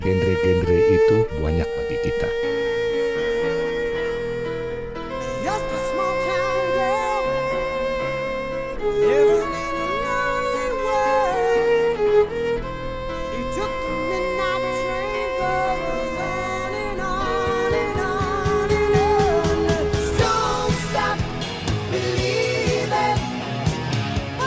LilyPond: \new Staff \with { instrumentName = "viola" } { \time 4/4 \tempo 4 = 94 ais'4 a'4 ais'2~ | ais'1 | c''1~ | c''4.~ c''16 gis'4 cis''4~ cis''16~ |
cis''8. c''4 ais'4 gis'8 ais'8 c''16~ | c''1~ | c''2. ais'4 | gis'1 | }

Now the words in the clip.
genre-genre itu banyak bagi kita. Just a small town girl living in a lonely world. She took the midnight train, goes